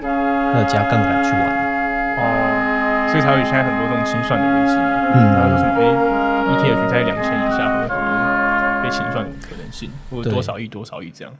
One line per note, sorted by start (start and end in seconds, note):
0.00 2.14 C#3
0.00 2.17 C#4
0.00 5.73 G#4
0.00 2.16 F5
2.16 4.31 G#3
2.16 4.30 C4
2.16 4.31 D#5
4.30 7.16 C#4
4.30 5.00 C#4
4.30 6.45 F5
5.00 5.72 C4
5.74 6.09 A#3
5.74 7.16 A#4
6.09 6.44 G#3
6.44 7.16 F#3
6.44 7.87 D#5
7.16 7.88 G#3
7.16 7.88 C4
7.16 7.50 G#4
7.50 7.85 F#4
7.87 9.34 C#3
7.87 9.31 G#3
7.87 9.30 F4
7.87 9.31 C#5